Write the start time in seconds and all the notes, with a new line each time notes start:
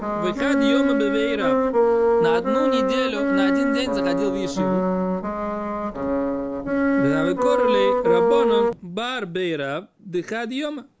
0.00 G#3
0.34 C#4
1.39 C4
1.72 A#3
2.43 C4
3.13 C#4
3.84 C#3
4.55 F#3
5.22 G#3
5.93 C#3
6.64 C#4
7.36 B3
8.03 A#3